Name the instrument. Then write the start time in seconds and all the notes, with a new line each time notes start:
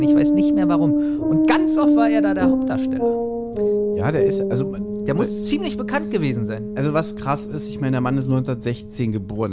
tuba
0.00 D4
1.20 D#4
1.79 D4
2.40 C4
2.98 A#3
3.55 G#3
4.16 G3
4.75 G#3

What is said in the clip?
Ich weiß nicht mehr warum. Und ganz oft war er da der Hauptdarsteller. Ja, der ist, also, Der muss ziemlich bekannt gewesen sein. also was krass ist, ich meine, der Mann ist 1916 geboren.